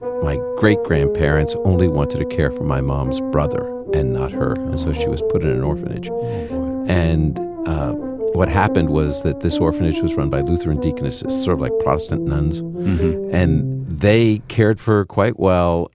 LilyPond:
\new Staff \with { instrumentName = "tuba" } { \time 4/4 \tempo 4 = 139 b4. ais8 gis4 ais4 | b2. c'4 | b4 g4 c'4. ais8 | a8 g8 f4 ais4 c'4 |
f4 f'8 e'8 d'8 c'8 a8 e'16 ais16 | c'4 cis'4 d'4 e'4 | f'4 b4 c'4 a4 | e4. f8 g4 c4 | }